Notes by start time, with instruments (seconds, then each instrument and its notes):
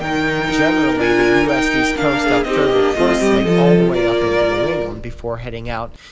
0.00 cello D#3, viola D#4, violin A#4 G5
0.50 cello D#4
0.96 cello D4, viola F4, violin G#5
1.44 viola D#4, cello D#4, violin G5
1.96 cello A#3, viola D4, violin F5
2.23 violin G#4
2.43 cello C4, viola D#4, violin G4 D#5
2.69 cello A#3, viola D4
2.95 cello A3, viola C4, violin F4
3.20 cello G3, violin G4
3.43 cello F3, viola F4, violin A4
3.92 cello A#3, violin A#4 D5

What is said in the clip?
generally the U.S. East Coast up fairly closely all the way up into New England before heading out